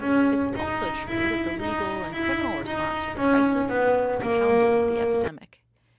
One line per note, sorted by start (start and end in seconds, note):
0.00 0.53 C#4
0.56 1.07 D#4
1.07 1.59 E4
1.59 2.12 D#4
2.12 2.65 E4
2.65 3.16 D#4
3.16 3.68 C#4
3.68 4.21 B3
4.22 5.27 A#3